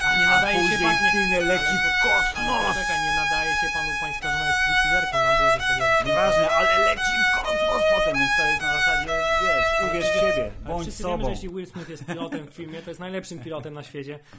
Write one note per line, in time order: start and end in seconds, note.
0.00 0.45 F#5
0.45 1.38 G#5
1.40 2.33 F#5
2.35 4.21 G#5
4.21 5.12 F#5
5.12 5.59 E5
5.59 5.79 F#5
5.79 6.03 E5
6.05 6.49 D#5
6.49 6.95 E5
6.97 7.43 F#5
7.44 8.13 D#5
8.13 8.59 G#5
8.59 9.05 F#5
9.07 10.00 E5
10.00 10.46 D#5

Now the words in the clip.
A nie nadaje później się pan... w filmie leci w kosmos! Ale nie nadaje się pan, bo pańska żona jest stripteaserką, tam było coś takiego. Nieważne, ale leci w kosmos potem, więc to jest na zasadzie, wiesz, Ale uwierz w przecież- siebie, ale bądź wszyscy sobą. Wiemy, że jeśli Will Smith jest pilotem w filmie, to jest najlepszym pilotem na świecie.